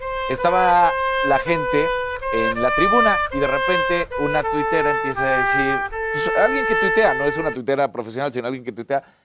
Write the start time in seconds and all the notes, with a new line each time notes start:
0.00 C5
0.37 B4
0.74 C5
1.45 B4
2.21 C5
2.55 D5
3.30 C5
4.10 B4
4.42 A4
5.14 G4
5.91 A4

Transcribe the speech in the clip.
estaba la gente en la tribuna y de repente una tuitera empieza a decir, pues alguien que tuitea, no es una tuitera profesional, sino alguien que tuitea,